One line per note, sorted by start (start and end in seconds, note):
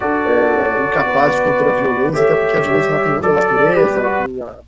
0.00 0.54 D4
0.00 2.12 F#4
0.00 1.07 A4
0.00 2.13 D5
0.56 1.04 C#4
1.04 2.11 B3
1.04 2.14 B4
2.12 2.66 A3
2.12 3.19 G4
2.12 3.21 C#5
2.12 3.21 E5
2.66 3.20 G3
3.21 3.75 F#3
3.21 3.73 A4
3.21 3.75 D5
3.21 4.26 D5
3.73 4.26 G3
3.73 4.00 G4
3.73 4.26 B4
4.02 4.26 F#4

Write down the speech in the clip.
é, incapaz de conter a violência, até porque a violência tem outra natureza, tem a